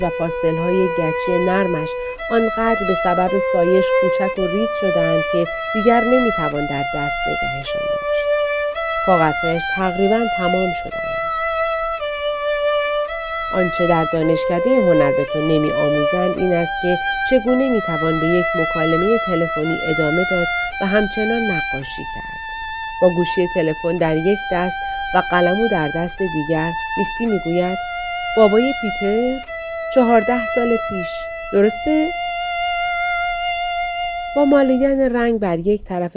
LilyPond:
\new Staff \with { instrumentName = "violin" } { \time 4/4 \tempo 4 = 55 b'2 e''4 c''4 | d''4 e''4 f''4 d''4 | e''8 f''16 g''16 f''4 e''4 d''4 | e''4 c''4 d''4 g''4 |
e''2 f''4 g''4 | a''2 g''2 | a''4 f''2 e''4~ | e''4 f''2. | }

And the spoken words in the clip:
و پاستل های گچی نرمش آنقدر به سبب سایش کوچک و ریز شدند که دیگر نمی‌توان در دست نگهشان داشت. کاغذهایش تقریبا تمام شدند. آنچه در دانشکده هنر به تو نمی آموزند این است که چگونه می توان به یک مکالمه تلفنی ادامه داد و همچنان نقاشی کرد. با گوشی تلفن در یک دست و قلمو در دست دیگر میستی می‌گوید بابای پیتر چهارده سال پیش درسته؟ با مالیدن رنگ بر یک طرف